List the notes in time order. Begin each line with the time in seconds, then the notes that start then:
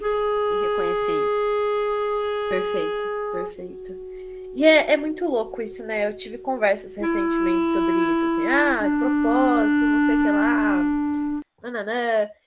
0.00 G#4
3.51 F#4
6.99 E4
8.79 D4